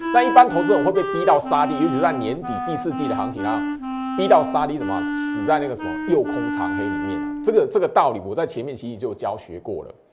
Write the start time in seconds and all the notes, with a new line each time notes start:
0.00 E4
0.47 D4
0.92 G4
1.42 C4
2.40 B3
2.87 C4
3.34 D4
3.78 C4
4.77 D4
5.76 D#4
6.20 D4